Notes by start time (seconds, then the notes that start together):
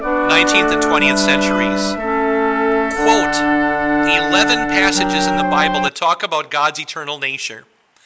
0.00 B3 D4 F#4 D5
0.50 A3
0.98 G3 B4 E5
1.96 A3 C#4 A4
2.95 D3 D4 F#5
4.92 F#3 A#4 G5
5.42 C5